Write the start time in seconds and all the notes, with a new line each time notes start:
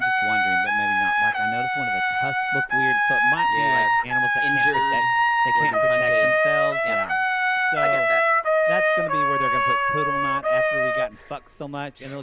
0.00 F#5
0.66 G#5
1.33 F#5
2.69 G#5
3.36 A#5
4.08 G#5
4.73 A#5
5.72 D#5
6.71 E5
7.08 F#5
7.75 E5
8.44 D#5
9.08 C#5
10.42 D#5